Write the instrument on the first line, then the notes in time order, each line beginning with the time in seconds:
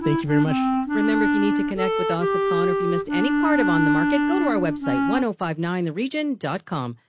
clarinet
0.00 E4
0.25 D4
0.44 C4
0.86 D4
1.74 A4
2.18 G4
3.06 D4
4.79 C#4